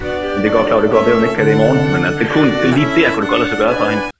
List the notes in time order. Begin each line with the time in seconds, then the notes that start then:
0.00 B3 D4 F#4 D5
0.21 G4
0.45 F#3 A4
0.91 A3 C#4 E5
1.36 D3 D4 F#5
2.28 D4 F#4 D5
2.75 C#4 E4 E5
3.19 D4 F#5
3.66 B3 B4 G#5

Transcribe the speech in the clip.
Men det er godt klart, det går være, at hun ikke kan det i morgen. Men altså, det kunne, det lige der kunne det godt lade sig gøre for hende.